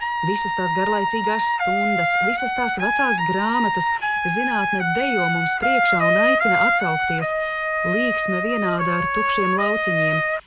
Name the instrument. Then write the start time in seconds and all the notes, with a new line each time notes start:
trumpet
0.00 A#5
1.59 F5
2.37 F#5
2.79 G#5
3.18 A#5
4.00 G#5
4.80 F#5
5.61 F5
6.00 D#5
6.40 F5
6.80 F#5
7.21 D#5
8.78 C#5
9.58 D#5